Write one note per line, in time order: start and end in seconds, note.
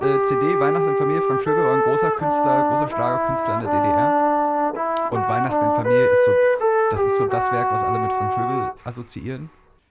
0.00 1.45 G4
1.45 2.18 A4
2.19 2.90 D4
2.90 3.63 E4
3.64 4.74 D4
4.75 5.12 E4
5.14 5.48 F#4
5.48 5.84 D4
5.84 6.57 B4
6.60 6.95 A4
6.95 7.30 G4
7.30 8.76 F#4